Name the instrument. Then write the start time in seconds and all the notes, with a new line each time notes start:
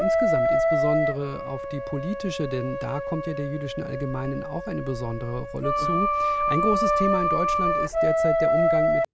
flute
0.00 E5
1.13 C#5
5.62 D5
7.92 E5